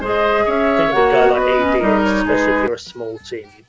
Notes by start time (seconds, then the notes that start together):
0.00 G#3 G#4 C5 D#5
0.45 C#4 C#5 E5
0.91 A#3 F#4 F#5
1.33 B3 B4 D#5
1.55 C#4
1.79 G3 D#4 A#4
2.03 C#5
2.25 G#3 G#4 B4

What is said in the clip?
And the thing of a guy like AD is, especially if you're a small team, you